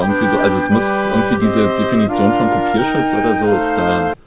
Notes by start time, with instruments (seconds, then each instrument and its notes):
0.00 bassoon B3, clarinet D4, oboe G4, flute G5
0.68 bassoon G3, clarinet G4, oboe B4
1.39 bassoon C4, oboe C5, flute D#5
2.06 bassoon D4, clarinet F4, oboe A#4, flute F5
2.76 clarinet D#4, bassoon D#4, flute G5
3.45 bassoon A3, oboe C5, flute F5